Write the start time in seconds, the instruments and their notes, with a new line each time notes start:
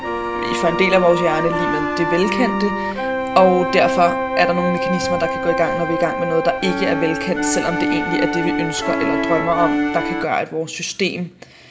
0.00 double bass A#3, clarinet F4, flute D5, trumpet A#5
1.51 double bass D4, trumpet A5
2.20 double bass G3, trumpet A#5
2.94 double bass C4, clarinet E4, flute C5, trumpet G5
6.59 double bass C#4, flute A4
7.32 double bass D4, clarinet D4, trumpet F#5
8.79 double bass C#4, clarinet E4, trumpet E5
9.52 clarinet D4, double bass D4, trumpet F#5
9.92 clarinet E4